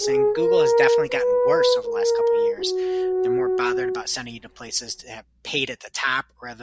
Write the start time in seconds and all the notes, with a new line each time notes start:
0.00 G#4
0.34 A#4
1.09 B4
1.84 A#4
2.57 F#4